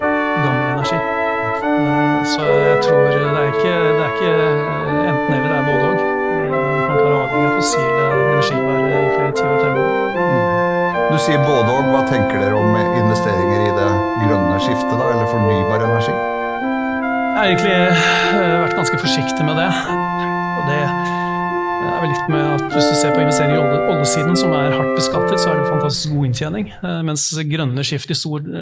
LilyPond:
<<
  \new Staff \with { instrumentName = "trumpet" } { \time 4/4 \tempo 4 = 74 d''4 e''4 fis''4 e''8 d''8 | cis''2 d''2 | e''8 f''4 e''8 d''8 e''4 f''8 | g''8 a''4 g''2 a''8~ |
a''2.~ a''8 g''8~ | g''4 f''2~ f''8 g''8~ | g''8 a''2. g''8 | f''2 e''4 d''4 | }
  \new Staff \with { instrumentName = "horn" } { \time 4/4 a'2. b'4 | a'2. g'4~ | g'8 a'4 ais'4 g'4 a'8 | ais'8 c''4 d''4 c''4.~ |
c''4. d''2~ d''8~ | d''8 c''2.~ c''8~ | c''1 | d''2 c''2 | }
  \new Staff \with { instrumentName = "trombone" } { \time 4/4 fis'4 e'4 d'4 b4 | e'2 d'2 | c'4 f'4. e'8 d'8 c'8~ | c'8 f'2 e'4 f'8~ |
f'1~ | f'8 e'4 a'2 e'8~ | e'8 f'2. g'8 | a'4 g'2 a'4 | }
  \new Staff \with { instrumentName = "tuba" } { \time 4/4 d'4 cis'4 d'4 gis4 | a2 d'8 c'8 b4 | c'8 a8 d'8 ais8 g8 c'8 ais8 a8 | g8 f4 ais4 c'4 f8~ |
f8 f'8 e'8 d'8 c'8 ais8 a8 ais8~ | ais8 c'4 f4 f'4 c'8~ | c'8 f2 f'4 e'8 | d'8 c'8 b4 c'4 f4 | }
>>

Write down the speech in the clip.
gammel energi. Eh, så jeg tror det er ikke, det er ikke enten-eller, det er både òg. vi kommer til å være avhengig av fossile energibærere i flere tiår fremover. Mm. Du sier både og. Hva tenker dere om investeringer i det grønne skiftet, da, eller fornybar energi? Jeg har egentlig eh, vært ganske forsiktig med det. Og det er vel litt med at Hvis du ser på investeringer i oljesiden, som er hardt beskattet, så er det fantastisk god inntjening. eh, Mens grønne skift i stor